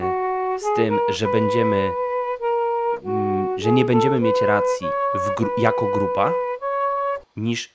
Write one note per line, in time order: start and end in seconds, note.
0.00 0.60 F#4
0.61 0.87 G#4
0.87 1.17 A#4
1.22 2.39 B4
2.39 2.99 A#4
3.01 3.60 F#4
3.60 3.89 G#4
3.89 4.19 A4
4.19 4.79 B4
4.79 5.39 C#5
5.39 6.58 B4
6.58 7.18 C#5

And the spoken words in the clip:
z tym, że będziemy, mm, że nie będziemy mieć racji gru jako grupa, niż